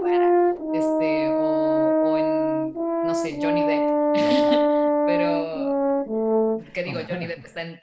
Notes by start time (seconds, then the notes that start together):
0.00 F4
0.59 D#4
2.74 E4
3.31 D4
5.53 C#4
6.06 A3